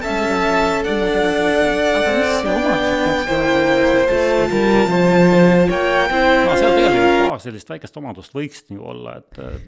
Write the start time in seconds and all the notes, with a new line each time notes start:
0.00 C#4 A4 E5 A5
0.84 D4 D5 F#5
2.04 C4
2.43 B3 D4 G5
3.26 A#3 E4 C5
4.07 A3 F4 A5
4.50 G3 A#4
4.86 F3 C5
5.67 A#3 C#5 G5
6.09 C4 E4 C5
6.48 C#4 F4 F5
6.92 A#4